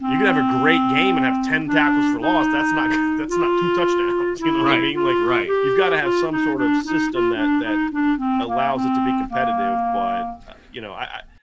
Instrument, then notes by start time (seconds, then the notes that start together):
clarinet
0.00 C4
1.65 D4
2.19 D#4
3.28 F4
4.38 E4
4.92 F4
5.45 G4
6.01 F4
6.29 D#4
6.55 D4
6.84 D#4
7.12 F4
7.35 D4
7.62 D#4
7.91 D4
8.17 C4
8.46 A#3
8.73 C4
9.29 A#3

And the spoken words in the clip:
you can have a great game and have 10 tackles for loss. That's not that's not two touchdowns. You know what I mean? Like Right. you've got to have some sort of system that that allows it to be competitive. But uh, you know, I, I